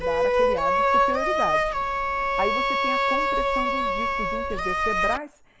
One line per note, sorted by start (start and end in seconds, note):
0.00 0.57 B4
0.57 1.15 C#5
1.15 1.72 D#5
1.72 4.58 C#5
4.58 5.16 D#5